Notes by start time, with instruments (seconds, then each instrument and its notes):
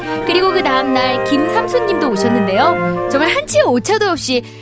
0.00 cello D#4, saxophone D#4 A#4, trumpet G5
0.22 cello D4, saxophone F4
0.44 cello C4, saxophone G4 D#5
0.65 saxophone D5, trumpet F5
0.85 saxophone C5, trumpet D#5
1.07 cello A#3
1.29 cello A3, saxophone F4
1.69 cello A#3, saxophone A#4, trumpet D5
1.89 cello G#3
2.13 cello G3, saxophone G4, trumpet D#5
2.53 cello A3, saxophone F4 C5, trumpet F5
2.77 cello F3
2.95 cello A#3, trumpet D5
3.19 saxophone A#4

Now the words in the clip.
그리고 그 다음날 김삼수님도 오셨는데요. 정말 한치 오차도 없이